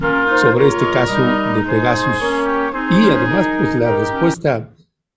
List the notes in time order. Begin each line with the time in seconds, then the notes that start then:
0.00 A#3 C#4 F4 A#4
0.26 D#4 C5
0.56 F4 A#4 C#5
0.77 G#3
1.06 G3 D#4 D#5
1.62 G#3 G#4 C5
2.19 A#3 C#4 C#5
2.44 G4
2.72 C4 D#4 G#4 C5
3.01 C#4
3.27 D#4 A#4
3.80 D#3 G4
4.09 C#4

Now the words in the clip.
sobre este caso de Pegasus. Y además, pues la respuesta,